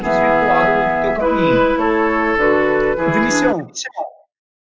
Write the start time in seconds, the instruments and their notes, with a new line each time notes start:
0.00 bassoon E3, clarinet B3, oboe G#4, flute E5
1.16 bassoon G#3, clarinet E4, flute B4, oboe B4
1.76 bassoon A3, oboe A4, flute C#5
2.36 bassoon D3, clarinet F#4, flute B4
2.96 bassoon E3, clarinet E4, oboe G#4
3.26 clarinet D4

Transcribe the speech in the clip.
desvirtuar do teu caminho. O Vinicião,